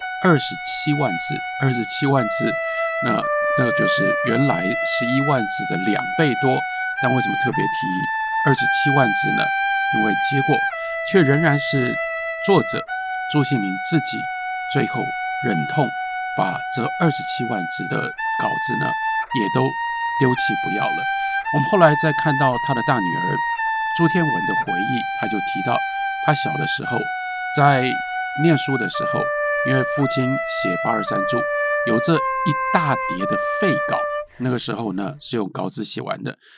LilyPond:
\new Staff \with { instrumentName = "trumpet" } { \time 4/4 \tempo 4 = 56 fis''2 e''4 d''4 | e''4 fis''4. g''8 a''4 | g''2 e''2 | fis''1~ |
fis''4 a''4 ais''4 g''4 | a''4 ais''4 a''4 g''4~ | g''4 fis''2 d''4 | e''4 d''4 c''4 d''4 | }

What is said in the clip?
二十七万字，二十七万字，那那就是原来十一万字的两倍多。但为什么特别提二十七万字呢？因为结果却仍然是作者朱西甯自己最后忍痛把这二十七万字的稿子呢，也都丢弃不要了。我们后来再看到他的大女儿朱天文的回忆，他就提到他小的时候在念书的时候，因为父亲写八二三注有这一大叠的废稿，那个时候呢是用稿纸写完的。